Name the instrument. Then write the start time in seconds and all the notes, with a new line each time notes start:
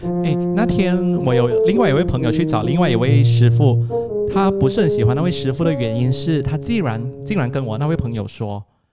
tuba
0.02 F3
1.29 A#3
1.49 A3
1.73 G3
1.95 F3
2.16 D#3
2.62 F3
3.05 A#2
3.90 A#3
4.08 G#3
4.32 G3
4.74 G#3
5.17 C#3
5.62 C#4
6.02 C#3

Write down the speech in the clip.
诶，那天我有另外一位朋友去找另外一位师傅，他不是很喜欢那位师傅的原因是他既然竟然跟我那位朋友说，